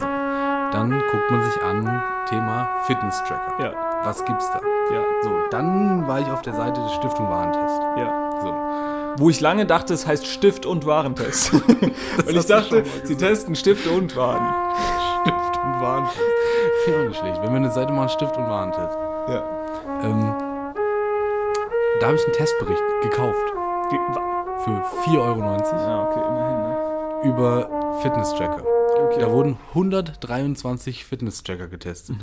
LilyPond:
\new Staff \with { instrumentName = "trombone" } { \time 4/4 \tempo 4 = 65 cis'4 gis'4 fis'2 | e'8 fis'8 gis'4 fis'8 e'8 d'4~ | d'2 c'2~ | c'2.~ c'8 f'8~ |
f'4. ais'4 dis'4.~ | dis'4. cis'4 gis'4 ais'8~ | ais'8 gis'4 f'4 fis'8 f'8 dis'8~ | dis'2 d'4 ais4 | }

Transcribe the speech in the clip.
So. Dann guckt man sich an, Thema Fitness-Tracker. Ja. Was gibt's da? Ja. So, dann war ich auf der Seite des Stiftung Warentest. Ja. So. Wo ich lange dachte, es heißt Stift und Warentest. Und ich dachte, sie testen Stifte und Waren. Stift und Warentest. Finde ich auch nicht schlecht. Wenn wir eine Seite machen, Stift und Warentest. Ja. Ähm, da habe ich einen Testbericht gekauft wa- für 4,90 Euro Ja, okay, immerhin, ne? über Fitness-Tracker. Okay. Da wurden 123 Fitness-Tracker getestet.